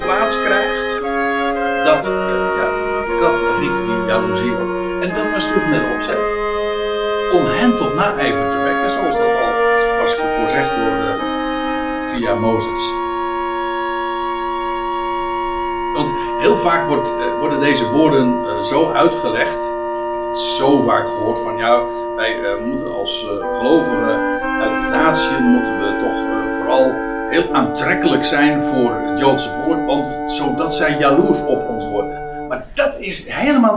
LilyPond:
<<
  \new Staff \with { instrumentName = "flute" } { \time 4/4 \tempo 4 = 59 gis''4 f''4 dis''4 cis''4~ | cis''4 dis''2. | f''2 g''4 gis''4 | ais''1~ |
ais''1~ | ais''2. g''4~ | g''2. fis''4~ | fis''1 | }
  \new Staff \with { instrumentName = "oboe" } { \time 4/4 dis''4 cis''8 c''8 ais'2~ | ais'4 gis'4 c''2 | cis''4 d''4 dis''2 | cis''1 |
d''1~ | d''1 | c''8 ais'8 a'2.~ | a'1 | }
  \new Staff \with { instrumentName = "clarinet" } { \time 4/4 gis'2 fis'4 f'4 | fis'8 f'8 dis'4 gis'2~ | gis'4 ais'2 dis'4 | f'1~ |
f'1~ | f'2.~ f'8 d'8 | dis'8 e'2~ e'8 d'4~ | d'1 | }
  \new Staff \with { instrumentName = "bassoon" } { \time 4/4 c'4 cis'4 fis8 gis8 ais8 fis8~ | fis4 gis2. | cis'4 ais4 dis'8 cis'8 c'4 | ais1~ |
ais1~ | ais2. b4 | c'4 cis'2 d'4~ | d'2 d2 | }
>>